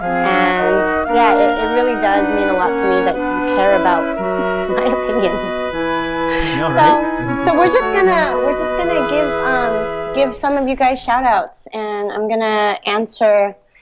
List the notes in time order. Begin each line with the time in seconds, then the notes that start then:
0.00 F3 C4 G#4 F5
0.28 D4
0.54 D#3 D#4 F#4 D#5
1.04 A#3 D4 A#4 F5
1.54 D#4 F#5
2.10 D4 B4
2.61 A#3 C#4 C#5
3.11 B3 D4 B4
3.65 C#4 E4 E5
4.16 F#3 F#4 A#4
4.67 B3 B4 D#5
5.20 B2
5.71 E3 E4 G#5
6.72 E4
7.01 D#4
7.24 C#4 C#5
7.52 B3
7.78 A3 F#4 F#5
8.03 F#3 E5
8.28 B3 B4 D#5
8.57 B2
8.81 E3 G#4 E5